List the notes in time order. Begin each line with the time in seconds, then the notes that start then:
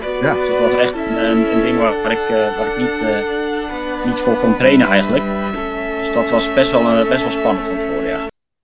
0.00 B3 F#4 B4 D5
0.92 C#4 E4 A4 E5
1.85 D4 F#5
3.68 B3 B4
4.61 G3 E5
5.52 A3 C#4 A4